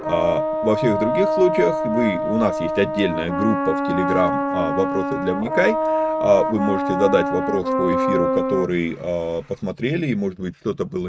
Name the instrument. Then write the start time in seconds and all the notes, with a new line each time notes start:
trombone
0.00 D#4
3.26 C#4
5.45 D#4
6.55 C#4
7.61 C4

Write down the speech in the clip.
А во всех других случаях вы, у нас есть отдельная группа в Telegram а, «Вопросы для вникай», а, вы можете задать вопрос по эфиру, который а, посмотрели, и, может быть, что-то было